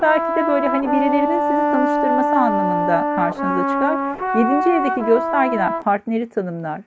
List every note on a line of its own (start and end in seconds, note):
0.00 0.83 E4
0.84 3.34 D4
3.34 4.18 C#4
4.18 4.99 F#4
4.99 5.82 E4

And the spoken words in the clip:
belki de böyle hani birilerinin sizi tanıştırması anlamında karşınıza çıkar. 7. evdeki göstergeler partneri tanımlar.